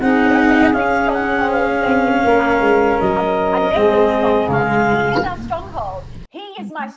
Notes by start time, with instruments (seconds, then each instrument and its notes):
0.00 tuba C4, cello D#4, saxophone G#4, clarinet F#5
0.73 tuba C#4, cello C#4, clarinet F5
1.13 clarinet F#5
1.51 clarinet F5
1.86 tuba C4
2.23 tuba A#3, saxophone A#4
2.60 tuba G#3
2.99 tuba F#3, clarinet D#5
3.74 tuba G#3, cello C4, saxophone G#4
4.48 tuba C#3, cello G#3, clarinet F5